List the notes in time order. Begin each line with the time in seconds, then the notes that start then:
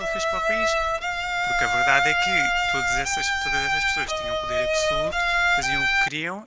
0.00 E5
1.00 F5
3.04 G5
4.08 D#5
5.12 F5
5.62 G5